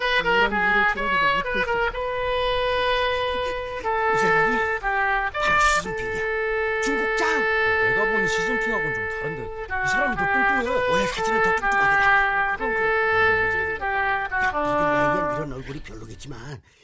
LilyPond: \new Staff \with { instrumentName = "oboe" } { \time 4/4 \tempo 4 = 124 b'8 ais'8 gis'4 cis''4 b'8 ais'8 | b'1 | a'2 g'4 d''4 | a'1~ |
a'1 | fis'4 g'4 b'4 a'4 | g'2 a'2~ | a'8 g'4 fis'8 d'2 | }